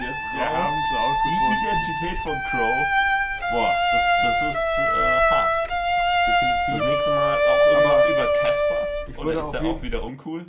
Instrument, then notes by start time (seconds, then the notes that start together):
violin
0.00 A5
2.27 G5
3.41 F5
4.54 E5
5.69 F5
6.79 D5